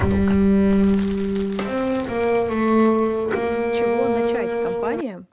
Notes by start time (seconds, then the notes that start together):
0.00 G3
1.65 C4
2.07 A#3
2.48 A3
3.33 A#3